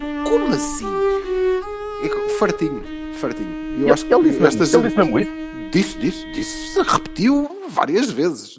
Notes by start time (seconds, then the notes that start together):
0.00 D4
0.81 G4
1.24 F#4
1.61 G#4
2.84 D#4